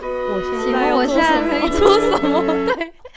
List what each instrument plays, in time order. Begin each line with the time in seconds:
0.00 bassoon B3, viola F#4 B4, oboe D#5
0.55 bassoon A3
0.83 viola A4
1.09 bassoon G#3, viola E4 B4, oboe E5
1.65 bassoon E3, viola D4 G#4
2.19 bassoon F#3, viola C#4 A4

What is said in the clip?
我现在我现在可以 做什么？对，